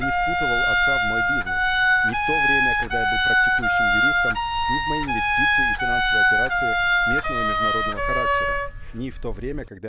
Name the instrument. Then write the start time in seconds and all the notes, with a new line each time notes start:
oboe
0.00 F5
1.45 F#5
2.12 G#5
2.90 F#5
3.61 F5
4.34 A#5
5.07 G#5
5.78 F#5
6.49 F5
7.23 D#5
7.96 C#5